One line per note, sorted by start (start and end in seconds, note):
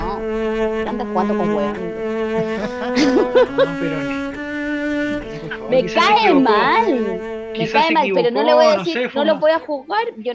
0.00 0.87 A3
0.88 1.75 G#3
1.76 2.60 A3
2.60 3.46 B3
3.46 4.33 C#4
4.34 5.21 D4
5.23 7.82 A3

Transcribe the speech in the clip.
No, ¿qué andas jugando con huevones? No, pero ni. ni, por favor. Me cae mal. Me cae mal, pero no le voy a decir, no, lo voy a jugar, yo